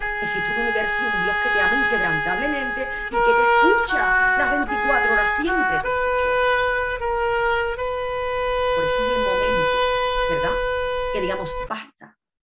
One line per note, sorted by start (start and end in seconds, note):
0.00 3.11 G#4
3.12 3.87 A#4
3.87 4.65 F#4
4.67 5.45 G#4
5.45 5.83 F#4
5.83 7.00 B4
7.00 7.77 A#4
7.77 11.67 B4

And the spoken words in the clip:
Existe un universo y un Dios que te ama inquebrantablemente y que te escucha las 24 horas, siempre te escuchó. Por eso es el momento, ¿verdad? Que digamos, basta,